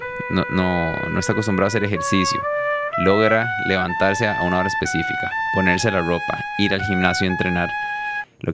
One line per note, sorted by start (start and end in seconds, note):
0.00 1.93 B4
1.94 2.42 C#5
2.42 2.90 D5
2.91 3.38 E5
3.38 3.86 F#5
3.87 4.84 A5
4.84 5.30 F#5
5.30 5.78 A5
5.78 6.74 G#5
6.77 7.26 F#5
7.27 8.24 G#5